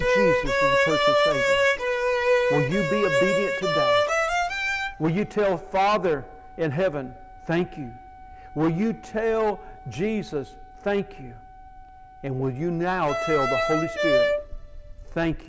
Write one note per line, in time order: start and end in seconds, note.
0.00 0.45 B4
0.46 0.89 C#5
0.89 1.32 D5
1.32 1.77 C#5
1.78 2.69 B4
2.71 3.61 C#5
3.62 4.07 D5
4.07 4.29 E5
4.29 4.49 F5
4.49 4.93 G5
4.93 13.05 F#5
13.07 13.96 E5
13.96 14.41 D5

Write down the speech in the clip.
Jesus as your personal Savior, Will you be obedient today? Will you tell Father in heaven, thank you? Will you tell Jesus, thank you? And will you now tell the Holy Spirit, thank